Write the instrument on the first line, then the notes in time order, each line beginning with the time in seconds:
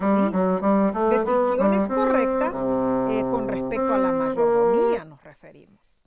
bassoon
0.00 G3
0.32 F#3
0.61 G3
0.93 A3
1.24 B3
1.59 G3
1.88 C4
2.51 C3
3.74 C4
4.35 A#3